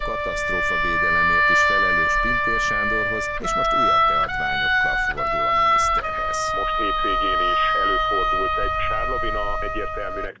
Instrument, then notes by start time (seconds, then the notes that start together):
oboe
0.00 D5
3.43 E5
4.27 F#5
5.16 E5
6.02 D#5